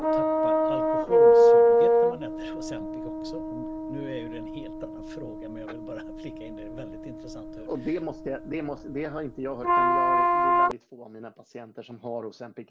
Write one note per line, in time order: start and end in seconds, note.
0.00 1.07 D#4
1.07 2.14 A#3
2.14 9.63 D#4
9.63 10.70 F4